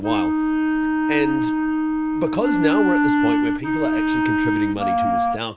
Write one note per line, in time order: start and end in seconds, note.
0.00 2.39 D#4
2.39 3.59 D4
3.61 4.76 D#4
4.76 5.36 A#3